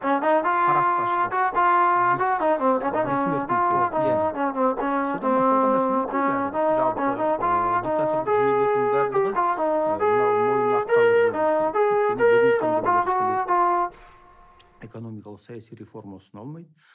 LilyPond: \new Staff \with { instrumentName = "trombone" } { \time 4/4 \tempo 4 = 138 cis'8 dis'8 f'2 fis'8 f'8~ | f'4 fis'8 dis'8 c'8 cis'16 dis'16 cis'4 | f'4 dis'4 cis'8 c'8 cis'4 | c'2 cis'4 dis'4 |
cis'8 dis'8 f'4 dis'4 gis'4~ | gis'4 g'8 f'8 dis'4 gis'4~ | gis'4 ais'4 dis'4 gis'4 | ais'4 dis'8 f'8 fis'4 f'4 | }